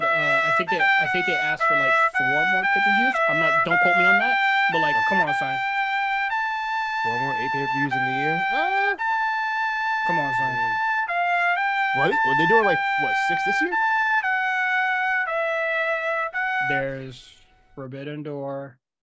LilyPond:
\new Staff \with { instrumentName = "trumpet" } { \time 4/4 \tempo 4 = 114 e''4~ e''16 a''16 g''8 fis''4 e''4 | fis''4 g''4 e''4 f''4 | g''4 a''4 g''2 | a''2. g''4~ |
g''4 a''2.~ | a''4 f''4 g''4 a''4 | g''2 a''4 fis''4~ | fis''4 e''2 fis''4 | }